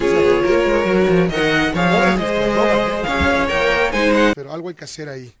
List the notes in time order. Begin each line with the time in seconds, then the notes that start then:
0.00 C#4 F4 G#4 C#5
0.21 B3
0.43 A#3 A#4
0.64 G#3
0.84 F#3 F#4
1.08 F3
1.29 D#3 A#4 D#5 F#5
1.74 F3 G#4 C#5 F5
1.96 F#3
2.17 G#3 C5 D#5
3.02 C#4 C#5 F5
3.48 A#3 A#4 G5
3.91 G#3 D#4 C5 G#5
4.14 F#5